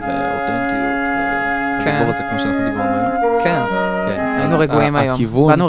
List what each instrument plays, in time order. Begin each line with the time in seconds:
0.00 bassoon C#3, clarinet C#4, oboe G#4, flute F5
2.26 bassoon C#4
2.50 flute D#5
2.73 bassoon C4, flute F5
3.20 bassoon A#3, oboe A#4
3.45 bassoon G#3
3.68 bassoon F#3, flute D#5
4.14 bassoon G#3, clarinet C4, oboe G#4
4.50 oboe F#4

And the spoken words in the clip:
ואותנטיות, כן. והדיבור הזה, כמו שאנחנו דיברנו היום. כן, כן. היינו רגועים היום. הכיוון, באנו